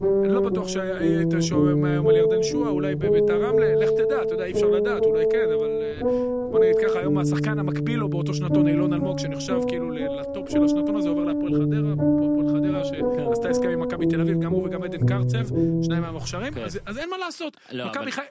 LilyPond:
\new Staff \with { instrumentName = "tuba" } { \time 4/4 \tempo 4 = 120 g4 fis4 e4 d4 | a4 d4 gis4 a4~ | a4 gis4 a2 | b4 a4 d2~ |
d4 d'4 cis'4 b4 | cis'4 d'2 d4 | d'4. cis'8 b8 ais8 b4 | e4 fis4 b,4 e4 | }